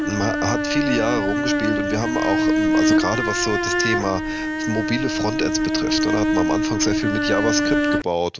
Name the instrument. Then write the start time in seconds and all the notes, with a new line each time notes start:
cello
0.00 D4
2.02 D#4
3.00 F4
4.02 D#4
7.01 D4